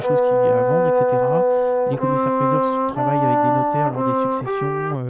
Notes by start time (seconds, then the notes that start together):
0.00 B3
1.97 C4
2.94 D4
3.94 C4
4.45 G4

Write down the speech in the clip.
choses qui, à vendre, etc. Les commissaires priseurs s- travaillent avec des notaires lors des successions